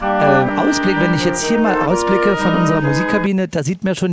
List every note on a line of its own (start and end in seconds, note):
0.00 0.69 G3
0.00 0.46 A#3
0.00 0.44 D4
0.00 0.48 G4
0.44 1.39 D4
0.44 1.61 G4
0.44 1.62 A#4
0.69 0.92 G#3
0.94 1.17 G3
1.17 1.40 F3
1.40 1.86 D#3
1.40 1.89 D#4
1.62 1.88 A4
1.62 1.86 C5
1.86 2.33 A#3
1.86 2.34 F4
1.86 2.82 A#4
1.86 2.33 D5
2.33 2.82 G3
2.33 3.26 D#4
2.33 2.80 D#5
2.82 3.26 G#3
2.82 3.26 G#4
2.82 3.26 B4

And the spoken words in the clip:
äh, Ausblick, wenn ich jetzt hier mal ausblicke von unserer Musikkabine, da sieht man schon